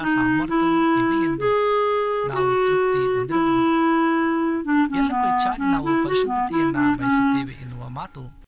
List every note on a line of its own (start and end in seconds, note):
0.00 0.47 D#4
0.47 1.37 E4
1.37 2.30 G#4
2.33 3.26 F#4
3.28 4.64 E4
4.64 4.87 D4
4.88 5.09 C#4
5.09 5.55 B3
5.56 5.79 C#4
5.83 6.06 E4
6.06 6.26 F#4
6.26 6.49 B3
6.50 6.73 E4
6.73 6.96 D4
6.98 7.44 C#4